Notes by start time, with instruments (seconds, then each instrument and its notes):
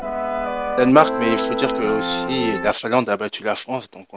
0.00 bassoon G#3, clarinet B3, oboe B4, flute E5
0.45 flute D5
0.91 bassoon A3, clarinet C4, oboe E4, flute C5
1.36 flute B4
1.81 bassoon F3, oboe F4, flute A4
2.30 oboe A4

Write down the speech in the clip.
Danemark, mais il faut dire que aussi la Finlande a battu la France, donc on